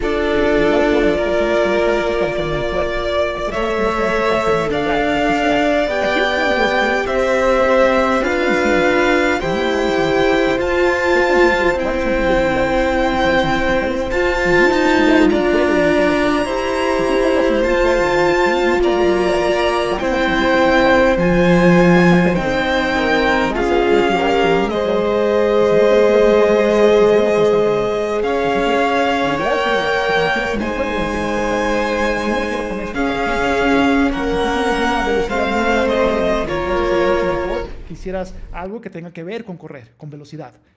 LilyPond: <<
  \new Staff \with { instrumentName = "violin" } { \time 4/4 \tempo 4 = 51 d''2. e''4 | f''4 g''4 e''4 f''4 | g''4 a''4 g''2 | a''4 ais''2 a''4 |
ais''4 g''4 gis''4 g''4 | f''4 dis''2. | f''4 g''4 gis''2 | f''4 fis''4 f''8 dis''8 cis''4 | }
  \new Staff \with { instrumentName = "violin" } { \time 4/4 a'4 ais'4 d''4 cis''4 | d''2 c''4 b'4 | c''1~ | c''4 d''4 c''2 |
d''4 c''2~ c''8 ais'8 | gis'8 ais'8 c''2. | cis''2 c''2 | gis'4 ais'4 c''4 ais'4 | }
  \new Staff \with { instrumentName = "viola" } { \time 4/4 f'2. a'4~ | a'4 g'2 f'4 | g'4 f'4 e'2 | f'2 g'4 f'4~ |
f'4 e'4 f'4 dis'4 | f'8 g'8 gis'2.~ | gis'4 ais'4 dis'2 | cis'2 c'4 f'4 | }
  \new Staff \with { instrumentName = "cello" } { \time 4/4 d'4 ais2 a4 | d'4 b4 c'4 d'4 | e'4 f'4 c'2 | f'8 dis'8 d'4 e'4 f'4 |
ais4 c'4 f4 c'4 | cis'4 gis2. | cis'4 ais4 gis2 | cis'4 ais4 a4 ais4 | }
>>